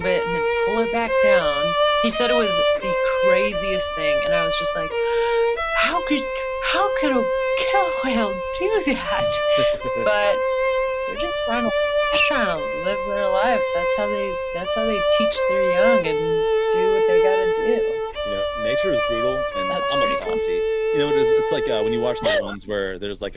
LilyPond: \new Staff \with { instrumentName = "violin" } { \time 4/4 \tempo 4 = 86 ais'4. c''8 d''4 dis''8 d''8 | c''4 d''2 ais'4 | e''8 c''2.~ c''8~ | c''4 d''4 c''2 |
d''2 c''2~ | c''4 d''4 c''4 a'4~ | a'2 d''2 | cis''4 a'2. | }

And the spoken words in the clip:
bit and then pull it back down. He said it was the craziest thing and i was just like how could how could a killer whale do that? But they're just trying to just trying to live their life. That's how they that's how they teach their young and do what they got to do you know nature is brutal and That's i'm a pretty fun. softie. You know it is? It's like uh, when you watch the ones where there's like